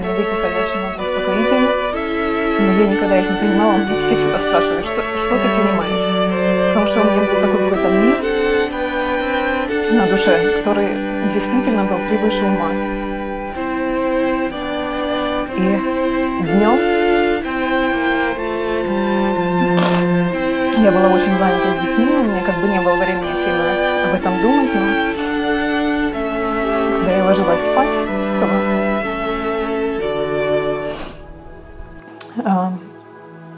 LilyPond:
<<
  \new Staff \with { instrumentName = "violin" } { \time 4/4 \tempo 4 = 62 e''4 d''4 e''4 fis''4~ | fis''4 e''4 d''2 | e''8 fis''8 g''4 fis''4 g''4~ | g''1~ |
g''4 f''4 g''4 a''4~ | a''4 g''2 a''4 | g''4 a''8 g''8 fis''4 e''4 | d''4 e''2 d''4 | }
  \new Staff \with { instrumentName = "violin" } { \time 4/4 cis''4 b'4 a'2 | d''4 cis''4 d''8 c''8 b'4 | g'8 a'8 b'4 a'4 b'4~ | b'2 c''4 d''4 |
c''4 a'4 c''2~ | c''1 | d''4 a'2~ a'8 g'8 | fis'4 b'4 a'2 | }
  \new Staff \with { instrumentName = "viola" } { \time 4/4 a'4 fis'4 e'4 d'8 e'8 | fis'8 g'8 a'2 g'8 fis'8 | e'8 d'2.~ d'8~ | d'2 e'4 d'4 |
e'4 f'4 e'4 f'4~ | f'4 e'8 f'8 g'8 e'8 f'4~ | f'4 e'4 d'4 cis'4 | d'2 cis'4 fis'4 | }
  \new Staff \with { instrumentName = "cello" } { \time 4/4 a4 b4 cis'4 d'4 | d8 d'8 a8 g8 fis4 g4 | c'4 b8 c'8 d'4 g4~ | g2 c'4 b4 |
c'4 d'4 c'8 ais8 a8 g8 | f4 c'8 d'8 e'8 c'8 f'4 | b4 cis'4 d'4 a4 | b8 a8 g4 a4 d4 | }
>>